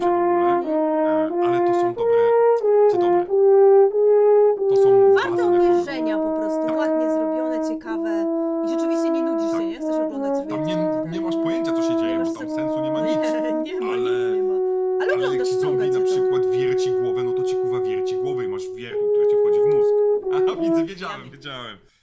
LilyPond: \new Staff \with { instrumentName = "horn" } { \time 4/4 \tempo 4 = 92 f'4 dis'4 f'4 ais'4 | gis'8 f'8 g'4 gis'4 g'4 | f'4 dis'2. | e'2. dis'8 cis'8 |
dis'4 e'2 dis'4~ | dis'4 fis'2.~ | fis'1~ | fis'4 gis'2 fis'8 e'8 | }